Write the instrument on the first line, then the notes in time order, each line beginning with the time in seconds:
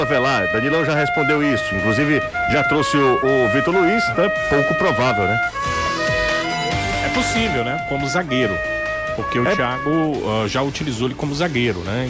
trumpet
0.00 D#5
0.95 F5
1.41 D#5
2.33 F5
2.78 C#5
3.23 D#5
3.71 F5
4.14 D#5
5.04 F5
5.53 C#5
5.96 D#5
6.42 F5
8.28 D#5
9.19 C#5